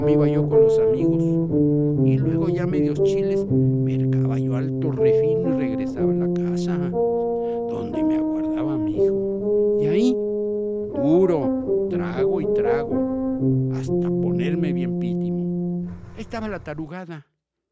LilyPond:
\new Staff \with { instrumentName = "tuba" } { \time 4/4 \tempo 4 = 121 d4 a4 e4 d4 | c8 e8 f8 d8 g4 c4~ | c2 a4 c'4 | f2 ais2 |
dis'2 g4 gis4~ | gis2 cis'4 c'8 g8 | f8 g8 gis8 ais8 c'4 c4 | f1 | }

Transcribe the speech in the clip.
me iba yo con los amigos. Y luego ya medios chiles, mercaba yo alto refino y regresaba a la casa, donde me aguardaba mi hijo. Y ahí, duro, trago y trago, hasta ponerme bien pítimo. Estaba la tarugada.